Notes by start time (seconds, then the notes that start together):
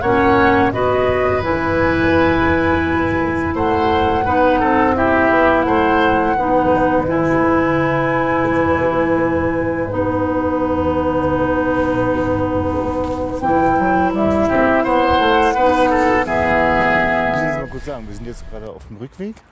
0.00 A#3 C#4 C#5 F#5
0.71 B3 F#4 B4 D#5
1.41 E3 E4 G#5
3.54 A3 C5 F#5
4.24 B3 D#4 B4
4.59 C4 A4
4.95 E4 G4 E5
5.29 B3
5.61 A3 C5 F#5
6.36 B3 D#4 B4
7.06 E4 G#5
8.49 E3
9.89 B3 D#4 F#5
13.40 E3 E4 G5
13.78 F#3
14.13 G3 E5
14.48 C4 G4
14.83 B3 C5 F#5
15.18 A3
15.54 B3 D#4 B4
15.90 A4
16.23 E3 B3 G#4 E5